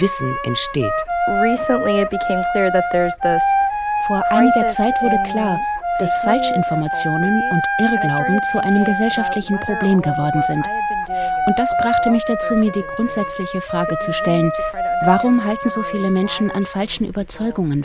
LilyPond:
\new Staff \with { instrumentName = "flute" } { \time 4/4 \tempo 4 = 114 cis''4. dis''8 f''4 dis''4 | f''2 g''4 gis''4 | f''4 g''4 gis''4 f''4~ | f''4 g''2.~ |
g''2 gis''4 fis''4 | gis''4 fis''4 f''4 dis''4 | cis''2 dis''2 | f''4 cis''2. | }